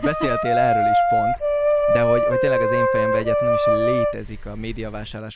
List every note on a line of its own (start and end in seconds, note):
0.00 0.44 D#5
0.44 1.36 F5
1.40 2.30 D5
2.30 3.22 C5
3.24 4.16 D5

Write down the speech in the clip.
beszéltél erről is pont, de hogy, hogy tényleg az én fejemben egyáltalán nem is létezik a médiavásárlás